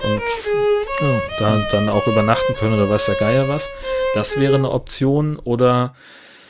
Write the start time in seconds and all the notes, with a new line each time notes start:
0.00 C5
0.18 A#4
0.44 G#4
0.86 C#5
1.28 D#5
1.92 C#5
2.33 C5
2.54 C#5
3.82 C5
4.29 G#4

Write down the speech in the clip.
und Ja. da dann auch übernachten können oder weiß der Geier was. Das wäre eine Option oder